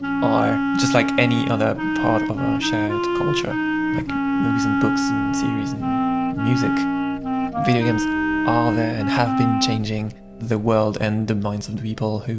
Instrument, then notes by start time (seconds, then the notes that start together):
clarinet
0.00 C#4
1.75 D#4
2.33 C#4
2.60 D#4
2.88 F4
3.47 D#4
4.05 C#4
5.78 C4
6.34 C#4
7.21 C4
7.51 A#3
7.79 D#4
8.95 C#4
9.22 C4